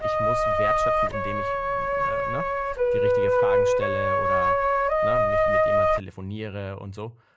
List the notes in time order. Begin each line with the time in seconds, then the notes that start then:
0.00 D#5
1.11 C#5
2.76 B4
3.79 C#5
4.88 D#5